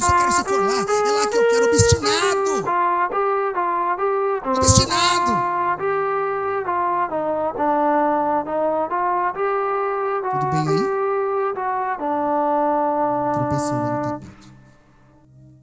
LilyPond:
\new Staff \with { instrumentName = "trombone" } { \time 4/4 \tempo 4 = 135 f'4 g'4 gis'4 ais'4~ | ais'8 gis'8 g'4 f'4 g'4 | f'4 g'4 c'4 f'4~ | f'4 g'2 f'4 |
dis'4 d'2 dis'4 | f'4 g'2 fis'4 | g'2 fis'4 d'4~ | d'1 | }